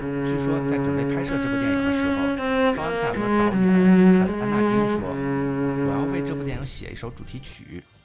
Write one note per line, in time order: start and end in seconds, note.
0.00 1.27 C#3
1.27 2.38 C#4
2.38 2.75 C4
2.76 3.14 A#3
3.15 3.51 G#3
3.51 4.26 F#3
4.26 5.01 G#3
5.01 6.51 C#3